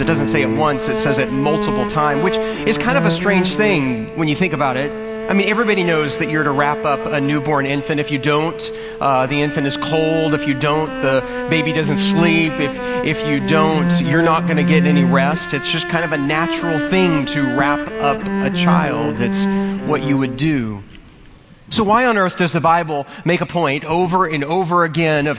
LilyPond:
\new Staff \with { instrumentName = "cello" } { \time 4/4 \tempo 4 = 94 a,4 a4 gis4 a4 | d8 e8 fis8 d8 a2~ | a1~ | a2~ a8 d'4.~ |
d'4 c'8 b4 g4 c'8 | b8 a8 g8 f8 e8 f4. | f'4. e'8 d'8 cis'8 d'4 | a8 g8 f8 d8 g4 c4 | }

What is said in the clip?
It doesn't say it once, it says it multiple times, which is kind of a strange thing when you think about it I mean, everybody knows that you're to wrap up a newborn infant. If you don't, uh, the infant is cold. If you don't, the baby doesn't sleep. If, if you don't, you're not going to get any rest. It's just kind of a natural thing to wrap up a child. It's what you would do. So, why on earth does the Bible make a point over and over again of